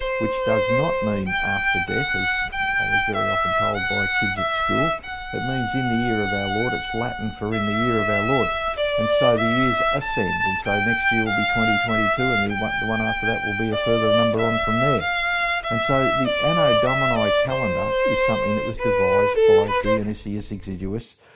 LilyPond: \new Staff \with { instrumentName = "violin" } { \time 4/4 \tempo 4 = 96 c''2 g''4 fis''4 | g''4 e''4 fis''4 e''4 | fis''1 | e''2 d''4 e''4 |
a''4 g''4 f''4 e''8 f''8 | g''2 d''4 e''4 | f''4 e''4 d''4 e''8 d''8 | c''2 b'4 a'8 b'16 c''16 | }